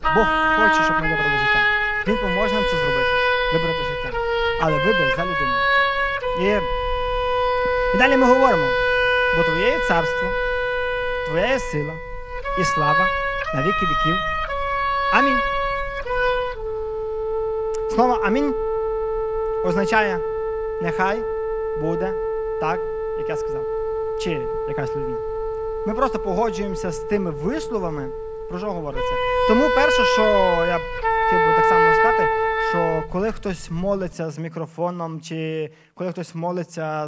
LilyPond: \new Staff \with { instrumentName = "oboe" } { \time 4/4 \tempo 4 = 58 dis'4 gis'4 b'2 | ais'8 c''8 cis''4 b'2~ | b'1 | cis''4 dis''4 cis''4. b'8 |
a'1~ | a'1~ | a'1 | b'2 a'2 | }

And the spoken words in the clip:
Бог хоче, щоб ми вибрали життя. Він поможе нам це зробити, вибрати життя. Але вибір за людиною. І, і далі ми говоримо: бо твоє є царство, твоя є сила і слава на віки віків. Амінь. Слово амінь означає нехай буде так, як я сказав. Чи якась людина. Ми просто погоджуємося з тими висловами, про що говориться. Тому перше, що я хотів би так само сказати, що коли хтось молиться з мікрофоном, чи коли хтось молиться